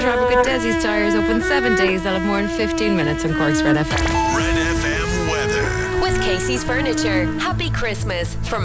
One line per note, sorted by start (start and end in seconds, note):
0.00 0.47 B3
0.47 1.41 E4
1.41 1.88 F#4
1.89 3.29 E4
3.29 3.76 D#4
3.76 4.92 E4
4.92 5.62 G#4
5.65 6.55 F#4
6.55 7.49 D#4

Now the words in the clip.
traffic with Desi's Tyres open seven days. They'll have more than 15 minutes on Cork's Red FM. Red FM weather. With Casey's Furniture. Happy Christmas from